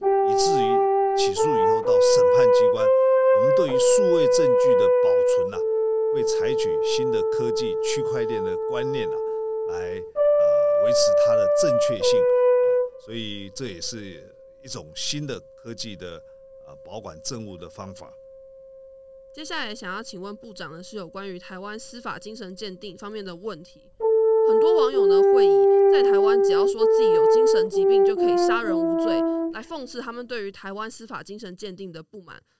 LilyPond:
\new Staff \with { instrumentName = "horn" } { \time 4/4 \tempo 4 = 65 g'4. a'8 b'4 c''4 | b'2 a'2~ | a'2. d''4~ | d''4 b'4 c''2~ |
c''1~ | c''1~ | c''2 a'4 g'4~ | g'4 a'4 g'8 f'8 e'4 | }